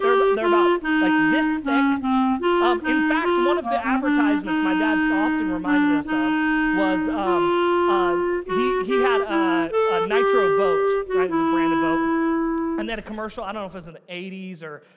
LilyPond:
\new Staff \with { instrumentName = "clarinet" } { \time 4/4 \tempo 4 = 149 g'4 f'4 dis'2 | cis'4 c'4 f'4 dis'4 | f'4 ais8 c'8 d'4 dis'4~ | dis'2 d'4 dis'4~ |
dis'2 f'2~ | f'4 fis'4 g'4 e'4 | a'4 g'2~ g'8 fis'8 | e'1 | }